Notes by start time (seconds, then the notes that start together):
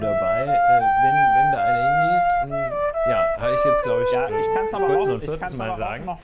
0.00 E5
0.46 F5
0.79 G5
1.56 F5
2.50 E5
2.70 D5
2.93 E5
3.40 D5
3.83 B4
4.29 A4
4.74 G4